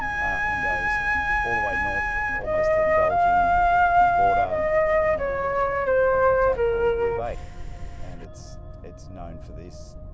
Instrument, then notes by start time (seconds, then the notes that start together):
flute
0.00 G#5
2.43 D#5
3.09 F5
4.48 D#5
5.18 C#5
5.86 C5
6.55 A#4